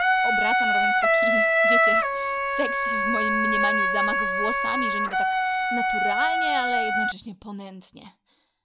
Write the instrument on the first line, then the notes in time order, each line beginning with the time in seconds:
trumpet
0.00 F#5
1.02 E5
2.02 C#5
5.12 F#5